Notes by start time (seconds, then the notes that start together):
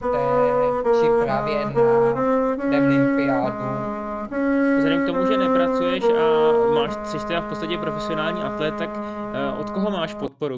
0.01 B3
0.83 A#3
1.27 G#3
1.74 A#3
2.14 C4
2.57 C#4
3.42 G#3
4.30 C#4
5.12 C4
6.01 A#3
6.85 G#3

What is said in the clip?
té přípravě na Demlympiádu. Vzhledem k tomu, že nepracuješ a máš, jsi teda v podstatě profesionální atlet, tak eh, od koho máš podporu?